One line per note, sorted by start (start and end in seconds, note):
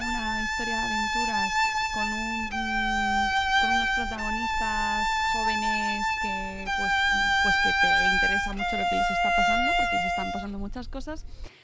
0.00 2.50 A5
2.50 4.17 G5
4.18 6.65 A5
6.65 8.53 G5
8.58 10.45 F5